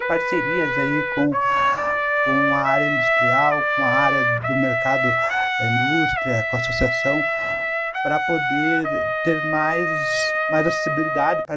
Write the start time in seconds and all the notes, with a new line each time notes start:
0.00 B4
1.32 C#5
1.76 D5
2.64 E5
3.51 D5
4.43 E5
5.30 F#5
6.16 E5
7.94 F#5
8.84 D#5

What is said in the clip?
parcerias aí com, com a área industrial, com a área do mercado da indústria, com a associação, para poder ter mais, mais acessibilidade, para